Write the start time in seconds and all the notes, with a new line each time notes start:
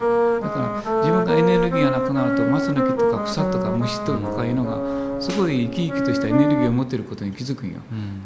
0.00 A#3
0.41 G#3
0.84 A3
1.27 A#3
1.69 C4
2.13 C#4
2.75 C4
2.96 A#3
3.14 G#3
3.37 F#3
3.78 G#3
4.20 G#2
4.61 C#3
5.86 C#4
6.28 D4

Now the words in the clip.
だから自分がエネルギーがなくなると松の木とか草とか虫とかいうのがすごい生き生きとしたエネルギーを持っていることに気づくんよ、うん。